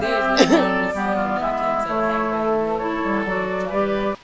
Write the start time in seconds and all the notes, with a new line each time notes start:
0.00 C4 G4 E5
0.47 F#3 A4 D5
0.93 G3 B3 G4
1.15 F4
1.39 G#3 E4 E5
1.87 A3 C#5
2.32 A4
2.78 E4 A4 C#5
3.04 G3
3.25 F#3 F#4 D5
3.68 G3 G4 B4